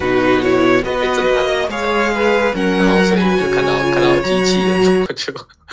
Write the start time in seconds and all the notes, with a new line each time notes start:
0.00 B2 D#4 F#4 B4
0.41 E4 C#5
0.82 B3 F#4 B4 D#5
1.28 A#3
1.47 D#5
1.68 G#3 G#4 C#5 F5
2.14 B4
2.53 F#3 C#4 A#4 F#5
2.96 F#4
3.16 B4 G#5
3.38 C#3 C#5
3.81 F4
4.22 F#3 F#4 A#5